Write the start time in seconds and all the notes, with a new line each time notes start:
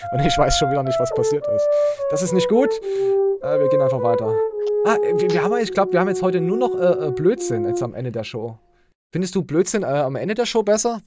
0.00 F5
0.84 E5
1.11 A4
1.40 D5
1.97 C#5
2.25 B4
2.52 A4
2.82 G4
3.41 C5
3.96 B4
4.22 A4
4.50 G#4
5.65 F#4
7.36 F4